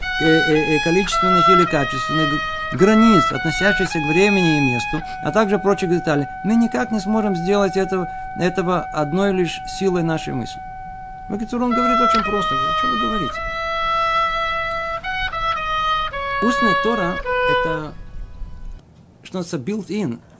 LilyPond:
\new Staff \with { instrumentName = "oboe" } { \time 4/4 \tempo 4 = 108 fis''4 gis''4 e''4 dis''4~ | dis''4 e''4 fis''4 gis''4~ | gis''4 fis''2.~ | fis''1~ |
fis''1~ | fis''4 e''4 dis''2 | e''2. fis''8 e''8 | dis''4 cis''2 b'4 | }